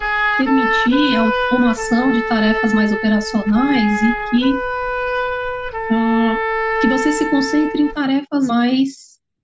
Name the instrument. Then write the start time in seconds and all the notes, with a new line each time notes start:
oboe
0.00 G#4
0.45 A4
0.91 B4
1.76 A4
3.53 G#4
4.41 B4
5.72 A4